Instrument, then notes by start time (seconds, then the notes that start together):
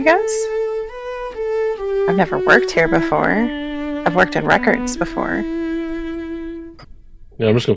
viola
0.00 A4
0.89 B4
1.34 A4
1.77 G4
2.26 F#4
2.73 E4
3.14 D4
4.50 B3
4.95 E4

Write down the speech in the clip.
guess. I've never worked here before. I've worked in records before. Yeah, I'm just gonna